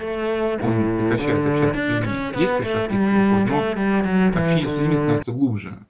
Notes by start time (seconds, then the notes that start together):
0.00 A3
0.61 A2
1.18 D3
1.74 D4
2.05 C#4
2.34 B3
2.63 A3
2.89 G3
3.49 A3
3.76 G3
4.04 F#3
4.33 E3
4.65 D3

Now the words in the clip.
он прекращает общаться с людьми. Есть, конечно, аскеты, которые уходят, но общение с людьми становится глубже.